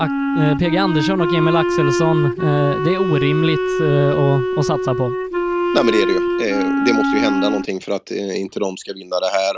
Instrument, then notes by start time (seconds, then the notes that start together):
clarinet
0.00 C#4
0.59 D#4
1.17 F4
2.35 F#4
5.30 F4
6.47 C#4